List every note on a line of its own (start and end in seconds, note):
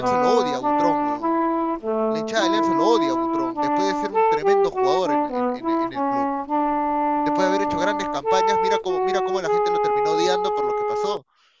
0.01 0.59 B3
0.60 1.19 D4
1.19 1.78 E4
1.79 2.37 A3
2.37 3.53 E4
3.53 4.11 D4
4.12 4.40 A4
4.40 4.69 G4
4.72 5.01 F#4
5.03 5.29 D4
5.29 5.59 B3
5.60 5.89 E4
5.90 6.45 C#4
6.45 8.22 D4
8.22 8.81 A4
8.82 9.41 F#4
9.43 11.17 G#4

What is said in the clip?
Alianza lo odia a Butrón, weón. La hinchada de Alianza lo odia a Butrón, después de ser un tremendo jugador en, en- en- en el club. Después de haber hecho Claro. grandes campañas, mira cómo, mira cómo la gente lo terminó odiando por lo que pasó.